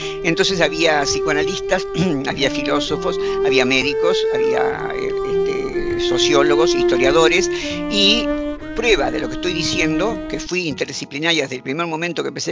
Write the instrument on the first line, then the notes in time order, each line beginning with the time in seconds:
viola
0.00 G4
2.39 D4
2.87 G4
3.80 A4
4.77 G4
5.72 F4
7.61 D4
8.61 D#4